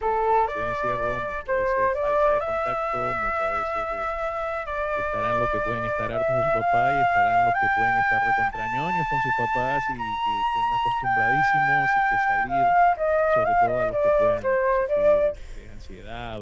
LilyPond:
\new Staff \with { instrumentName = "flute" } { \time 4/4 \tempo 4 = 125 a'4 d''2 c''4 | d''4 e''2.~ | e''4.~ e''16 d''2~ d''16~ | d''8. e''4 f''2 g''16~ |
g''4.~ g''16 a''2~ a''16~ | a''8. ais''2~ ais''16 g''4~ | g''2 f''4 dis''4 | f''8 dis''8 d''4 c''4 d''4 | }